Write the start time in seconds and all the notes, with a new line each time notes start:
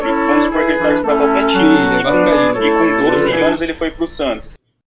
0.00 C#4 E4 A4 C#5
0.28 D4
0.50 E4 G#4 B4
0.78 E3 D4
1.02 A3 C#4 E4 A4
1.53 F#3 F#4
2.04 B3 D4 D5
2.29 G#4
2.52 A3 E4 A4 C#5
3.05 D3 F4 B4
3.29 E3 E4 G#4
3.43 D4